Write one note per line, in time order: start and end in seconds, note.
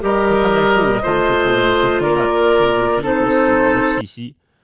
0.00 1.02 G3
0.00 1.00 G4
0.00 1.02 A#4
0.00 2.01 D#5
1.02 2.03 A3
1.02 3.02 F4
1.02 2.02 C5
2.01 3.01 A#3
2.01 3.02 A#4
2.01 3.01 D5
3.01 4.01 C4
3.01 4.01 D#4
3.01 4.01 A4
3.01 4.01 C5